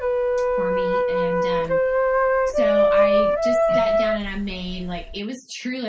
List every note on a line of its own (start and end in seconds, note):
0.00 1.67 B4
1.69 2.52 C5
2.53 3.36 D5
3.36 4.19 E5